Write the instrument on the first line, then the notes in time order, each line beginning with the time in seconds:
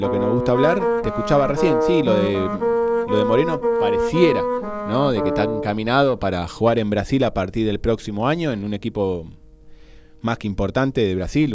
bassoon
0.01 B2
0.52 B3
0.78 A#3
1.02 G#3
1.54 D#3
2.04 F#3
2.32 G#3
2.59 A#3
3.06 B3
3.61 A#3
4.11 B3
4.60 G#3
5.14 D3
5.65 D#3